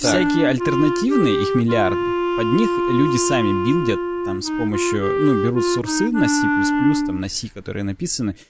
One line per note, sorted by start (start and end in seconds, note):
0.00 0.56 D4
0.56 1.07 F4
1.07 1.62 G4
1.66 4.42 F4
4.42 4.69 D#4
4.70 4.98 F4
4.98 5.52 G4
5.52 5.80 F4
5.82 6.09 D#4
6.10 7.21 D4